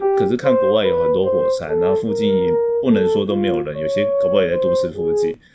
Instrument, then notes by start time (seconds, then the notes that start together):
horn
0.00 G4
0.42 C5
0.81 B4
1.23 C5
1.67 A4
2.05 A#4
2.88 A4
3.27 F4
3.72 C#5
4.50 C5
4.94 G#4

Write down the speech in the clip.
可是看国外有很多火山，然后附近也不能说都没有人，有些搞不好也在都市附近。